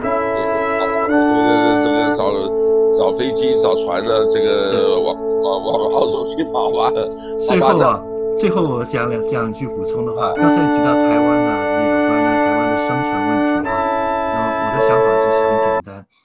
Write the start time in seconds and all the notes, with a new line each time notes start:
0.00 C#4 E4 A4 E5
1.05 D4 F#5
2.17 A3 C#4 E5
10.35 D4 F#5
13.62 C#4 E4 A5
14.72 A3 C#5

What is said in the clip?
对，好这这这个找找飞机、找船的这个往往往澳洲去跑吧。最后啊，最后我讲两讲两句补充的话。刚才你提到台湾的，有关那个台湾的生存问题啊。那么我的想法就是很简单，